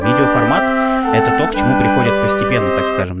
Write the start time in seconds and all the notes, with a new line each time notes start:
0.00 B3 D4 G4 D5
0.47 C4 E5
0.99 A3 A4 F#5
1.51 G3 D4 B4 G5
2.04 G4 D5
2.52 C4 C5 D#5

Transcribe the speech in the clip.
Видеоформат— это то, к чему приходят постепенно, так скажем,